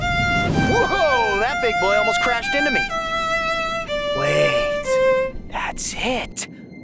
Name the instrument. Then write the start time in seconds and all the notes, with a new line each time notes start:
violin
0.00 F5
0.53 G5
1.49 F5
2.41 G5
2.89 E5
3.87 D5
4.84 C5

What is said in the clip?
Whoa, that big boy almost crashed into me. Wait, that's it.